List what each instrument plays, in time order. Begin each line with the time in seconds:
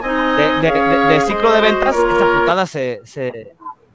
0.00 bassoon C4, clarinet D#4, oboe D#5, flute G#5
0.63 bassoon C#4, clarinet G#4, oboe C#5, flute F5
1.26 bassoon G#3, oboe C5, flute D#5
1.60 clarinet F#4
1.90 bassoon A#3, clarinet F4, oboe A#4, flute C#5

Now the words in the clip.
de, de- ciclo de ventas, esa putada se, se,